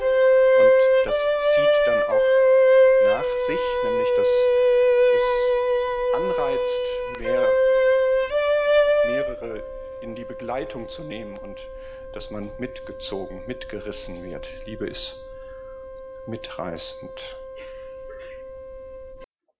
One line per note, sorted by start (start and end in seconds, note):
0.00 1.07 C5
1.07 2.10 D5
2.10 3.18 C5
3.18 7.19 B4
7.23 8.30 C5
8.30 9.37 D5
9.37 19.24 C5